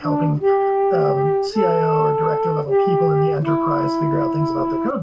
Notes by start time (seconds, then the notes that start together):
0.00 D4
0.38 G4
1.51 A4
2.64 G4
3.39 E4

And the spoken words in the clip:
helping um, CIO or director level people in the enterprise figure out things about their code